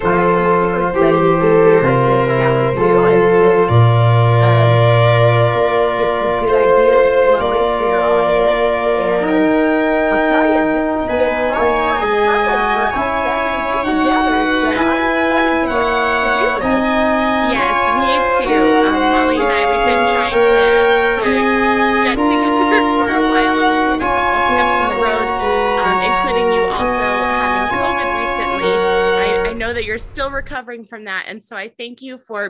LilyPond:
<<
  \new Staff \with { instrumentName = "violin" } { \time 4/4 \tempo 4 = 65 c''1 | d''2. c''4 | d''2 g''2 | gis''2. fis''4 |
gis''4 fis''4 gis''2 | fis''4 f''4 g''4 gis''4 | ais''4 fis''4 gis''4 ais''4~ | ais''4 gis''2 fis''4 | }
  \new Staff \with { instrumentName = "viola" } { \time 4/4 a'4 g'8 a'8 ais'4 a'4 | ais'2. c''4 | ais'1 | b'8 cis''8 dis''4 cis''4. b'8~ |
b'4 cis''4 dis''4 cis''8 c''8 | ais'8 c''8 cis''2 dis''4 | ais'2 cis''4. b'8 | cis''8 ais'8 dis''4 cis''2 | }
  \new Staff \with { instrumentName = "trombone" } { \time 4/4 f'4 g'4 f'8 e'8 f'4~ | f'1~ | f'2 dis'2~ | dis'4 gis'8 fis'8 e'4 fis'4 |
e'2 dis'4 f'4 | fis'4 gis'4 ais'4 gis'4 | f'4 fis'4 f'4 fis'4~ | fis'2 f'4 ais'4 | }
  \new Staff \with { instrumentName = "tuba" } { \time 4/4 f4 e4 c4 f4 | ais,2 ais4 a4 | ais2 dis'2 | b8 ais8 gis4 cis'4 dis'4 |
e'4 ais4 c'4 cis'4 | dis'4 cis'8 b8 ais4 c'4 | d'4 dis'4 cis'8 b8 ais8 gis8 | fis4 b4 cis'4 fis4 | }
>>